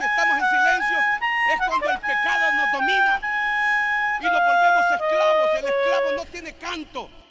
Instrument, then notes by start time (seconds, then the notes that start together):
clarinet
0.00 G#5
0.40 F#5
0.79 G#5
1.20 A#5
1.59 F#5
1.70 C6
1.80 D5
1.87 F#5
2.02 G#5
2.78 G5
3.21 G#5
4.22 F5
4.99 D#5
5.62 C#5